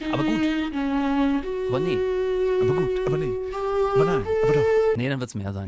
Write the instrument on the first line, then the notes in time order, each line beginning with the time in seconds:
viola
0.01 D#4
0.72 C#4
1.43 F#4
3.51 G4
4.25 A4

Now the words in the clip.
Aber gut. Aber nee. Aber gut, aber nee. Aber nein, aber doch. Nee, dann wird's mehr sein.